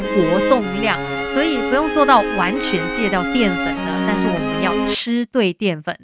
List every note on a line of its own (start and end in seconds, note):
0.00 0.62 G#3
0.00 0.62 D#4
0.00 3.75 G#4
0.00 0.60 C5
0.60 1.19 C#3
0.60 1.80 C#4
0.60 1.80 F5
1.19 1.79 C#4
1.80 3.17 C4
1.80 3.15 D#4
1.80 2.55 G#5
2.55 3.15 F#5
3.16 4.34 C#4
3.16 3.77 C#4
3.16 3.75 F5
3.75 4.37 F#3
3.75 4.35 A#4
3.75 4.95 D#5
4.34 4.95 G#3
4.34 4.94 C4
4.34 4.95 G#4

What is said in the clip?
活动量，所以不用做到完全戒掉淀粉的，但是我们要吃对淀粉。